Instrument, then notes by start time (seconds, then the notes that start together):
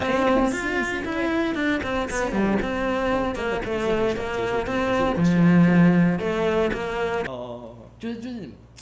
cello
0.00 C4
0.51 F4
1.04 E4
1.54 D4
1.83 C4
2.10 B3
2.32 G3
2.61 C4
3.35 A#3
3.65 A3
4.15 A#3
4.66 C4
5.16 F3
6.19 A3
6.73 A#3